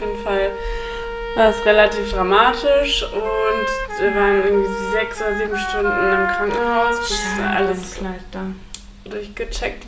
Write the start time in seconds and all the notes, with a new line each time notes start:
0.00 A#4
3.24 C5
3.88 G#4
4.52 A#4
5.16 G#4
5.50 F#4
5.82 F4
6.48 A#4
7.10 G#4
7.42 F#4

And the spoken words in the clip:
jeden Fall war es relativ dramatisch und wir waren irgendwie sechs oder sieben Stunden im Krankenhaus, bis alles Scheibenkleister. durchgecheckt